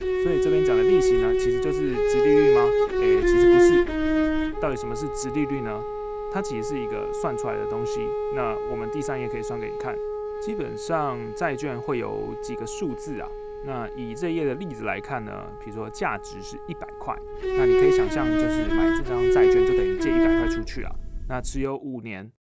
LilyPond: \new Staff \with { instrumentName = "viola" } { \time 4/4 \tempo 4 = 93 fis'2. gis'4~ | gis'8 fis'8 f'4 dis'4 gis'4~ | gis'1~ | gis'1~ |
gis'1~ | gis'1~ | gis'2. fis'4 | dis'4 e'8 fis'4. e'4 | }